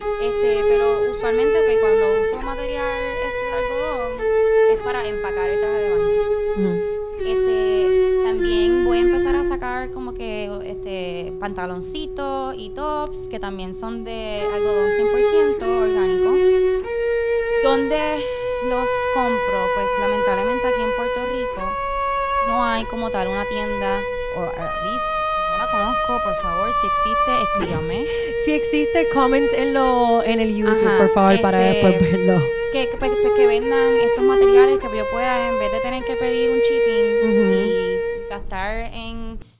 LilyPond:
\new Staff \with { instrumentName = "viola" } { \time 4/4 \tempo 4 = 50 gis'4 a'4 b'4. a'8 | gis'2 fis'4 f'4 | fis'1 | gis'4 fis'4 ais'4 b'4~ |
b'2 cis''4 b'4~ | b'8 dis''4. d''4 ais'4~ | ais'4. a'8 ais'4. gis'8 | ais'8 g'8 c''4 ais'2 | }